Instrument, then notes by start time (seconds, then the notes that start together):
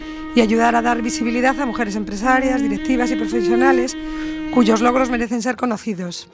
viola
0.00 D#4
2.22 C#4
2.77 D#4
3.31 F4
3.87 D#4